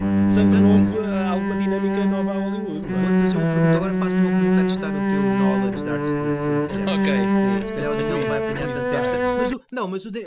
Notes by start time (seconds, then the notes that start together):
0.00 G2
0.93 G3
2.88 F#3
3.34 E3
3.81 F#3
4.77 G3
5.75 D3
6.69 G3
7.61 A3
8.56 B3